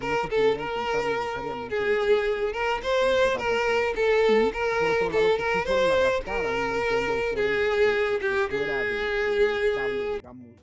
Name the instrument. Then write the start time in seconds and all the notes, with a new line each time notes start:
violin
0.01 A#4
0.30 A4
0.58 A#4
1.69 G#4
2.53 A#4
2.83 C5
3.37 A#4
3.95 A4
4.53 A#4
5.11 A4
5.38 A#4
5.65 C5
6.26 A#4
7.35 G#4
8.21 G4
8.50 G#4